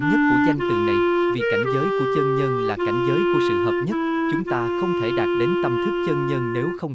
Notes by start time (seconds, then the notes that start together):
0.00 D4
0.57 F4
1.38 A#4
1.64 G4
2.76 F4
3.87 E4
4.44 F4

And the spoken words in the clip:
nhất của danh từ này, vì cảnh giới của chân nhân là cảnh giới của sự hợp nhất, chúng ta không thể đạt đến tâm thức chân nhân nếu không